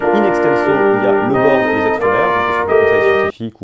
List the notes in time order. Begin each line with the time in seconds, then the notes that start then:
0.00 A#3 D4 F4 A#4
0.65 G3 G4
1.33 C4 D#4 D#5
1.66 A4
1.97 A#3 F4 A#4 D5
2.67 A3 G4 D#5
3.00 G3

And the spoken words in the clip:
In extenso, il y a le board, les actionnaires, donc que ce soit conseil scientifique